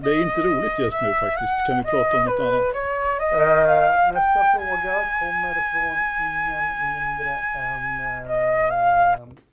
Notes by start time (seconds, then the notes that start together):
0.02 D#5
0.90 E5
1.36 F#5
1.83 D#5
2.27 B4
2.73 C#5
3.19 D#5
3.66 F5
4.14 G5
4.58 G#5
8.26 D#5
8.70 F5